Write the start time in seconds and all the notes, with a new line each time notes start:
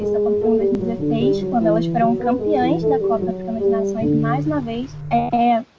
0.00 G#3
0.41 A3
0.59 G3
0.79 F#3
0.99 D3
1.20 G3
1.40 F#3
1.60 E3
1.99 F#3
2.19 B3
2.38 G#3
2.61 E3
2.81 A3
2.99 G3
3.20 F#3
3.59 G3
4.01 D3